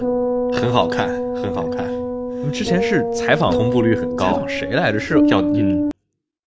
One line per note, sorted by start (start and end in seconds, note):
0.00 2.64 B3
2.65 3.46 A#3
3.48 4.26 B3
4.26 5.07 C#4
5.11 5.91 D4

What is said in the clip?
很好看，很好看。我们之前是采访同步率很高，采访谁来着？是叫嗯，